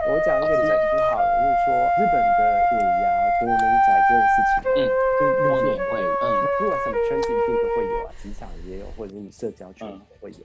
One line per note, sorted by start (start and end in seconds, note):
0.00 1.15 D#5
1.15 3.45 F5
3.45 4.60 G5
4.64 5.77 C5
5.77 6.92 C#5
6.92 8.08 A#4